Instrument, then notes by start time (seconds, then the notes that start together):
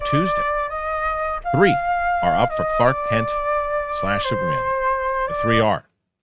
flute
0.00 D5
0.69 D#5
1.43 F5
2.49 D#5
2.84 D5
4.23 C5
5.27 D5